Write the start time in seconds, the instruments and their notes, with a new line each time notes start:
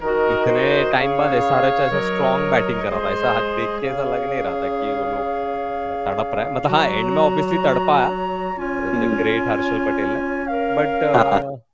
0.00 bassoon D#3, clarinet F#4, oboe A#4, flute D#5
0.47 oboe C5
0.93 bassoon C#3, clarinet G#4, oboe C#5, flute F5
1.88 bassoon F#3, clarinet A#4, flute D#5
2.86 bassoon G#3, clarinet G#4, oboe C5
3.81 bassoon C#3, oboe C#5, flute F5
6.64 bassoon F#3, clarinet F#4, flute A#5
8.55 bassoon C#4, clarinet F4, flute G#5
10.46 clarinet A#4, flute F5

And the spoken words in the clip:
इतने टाइम बाद एसआरएच ऐसा स्ट्रॉन्ग बैटिंग कर रहा था ऐसा हाथ देख के ऐसा लग नहीं रहा था कि वो लोग तड़प रहा है। मतलब हाँ एंड में ऑब्वियसली तड़पाया द ग्रेट हर्षल पटेल ने बट